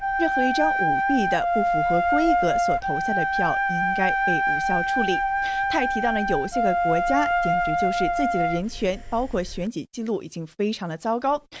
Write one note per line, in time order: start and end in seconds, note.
0.00 1.39 G5
1.39 2.80 F5
2.80 6.51 G5
6.51 8.63 F5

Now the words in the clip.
任何一张舞弊的、不符合规格所投下的票，应该被无效处理。他还提到了有些个国家简直就是自己的人权，包括选举记录已经非常的糟糕，